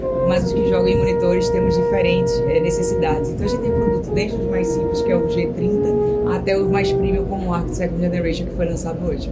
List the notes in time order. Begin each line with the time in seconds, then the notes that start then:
0.00 C5
0.42 A#4
3.42 B4
3.62 A#4
4.07 G#4
4.29 A#4
5.55 G#4
6.43 G4